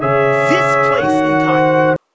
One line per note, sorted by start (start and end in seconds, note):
0.00 0.98 C#3
0.00 0.99 G#4
0.00 1.47 C#5
0.00 0.98 E5
0.98 1.96 D#3
0.98 1.96 F#4
0.98 1.96 F#5
1.47 1.96 C5